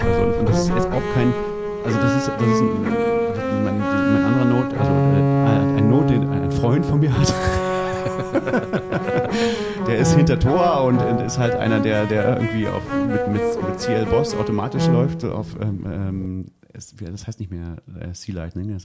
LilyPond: \new Staff \with { instrumentName = "double bass" } { \time 4/4 \tempo 4 = 126 ais4 f8 fis8 gis2 | cis'4 a4 ais4 c'4 | cis'2 cis2~ | cis2. fis4~ |
fis2. b8 ais8 | gis8 fis8 e4 fis4 b,4 | b8 cis'8 dis'8 b8 e'8 dis'8 cis'8 b8 | ais8 fis8 b8 ais8 gis4 e4 | }